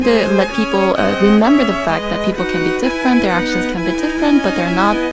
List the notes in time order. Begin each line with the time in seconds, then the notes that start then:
0.00 G#3 G#4 C5 G#5
0.48 C#4 C#5
0.94 C4 D#5 F#5
1.40 C#4 C#5 E5
1.87 G#3 B4 D#5
2.34 D#4 F#4 F#5
2.83 E4 G#5
3.26 B3 D#4 F#5
3.73 E4 G#5
3.97 D#4
4.20 C#4 D#5
4.44 D#4
4.65 E4 E5
4.89 B3 D#5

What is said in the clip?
to let people uh, remember the fact that people can be different, their actions can be different, but they're not